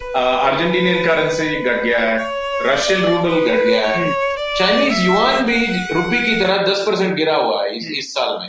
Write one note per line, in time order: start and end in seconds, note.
0.00 2.17 B4
2.17 2.72 C#5
2.72 3.26 D5
3.28 3.82 B4
3.82 4.37 C#5
4.37 4.89 D5
4.89 5.43 E5
5.46 6.52 F#5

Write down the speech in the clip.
अर्जेंटीनियन करेंसी घट गया है। रशियन रूबल घट गया है। हम्म। चाइनीज़ युआन भी रुपी की तरह 10 परसेंट गिरा हुआ है इस, इस साल में।